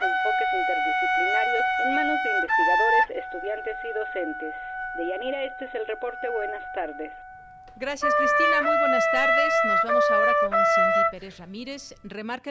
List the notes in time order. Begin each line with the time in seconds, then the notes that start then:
0.00 F#5
2.48 A5
3.07 F#5
8.01 D5
8.64 E5
9.88 D5
10.52 E5